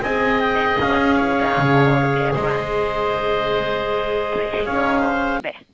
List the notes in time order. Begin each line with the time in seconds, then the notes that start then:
0.00 C4 G#4 D#5 G#5
0.39 G5
0.79 C#4 F5
1.16 C#5
1.57 C#3
2.34 G#3 C5 D#5
4.64 C#4 C#5 F5
5.00 C5